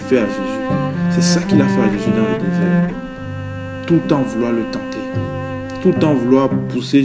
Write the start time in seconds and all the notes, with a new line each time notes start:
0.00 C4
0.94 F3
1.44 G3
1.94 A3
2.40 F3
2.91 C4